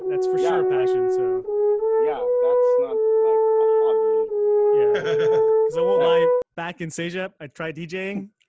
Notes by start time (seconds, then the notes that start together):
0.00 F#4
1.44 G#4
1.78 A4
2.17 B4
2.87 A4
4.28 G#4
5.00 A4
5.72 B4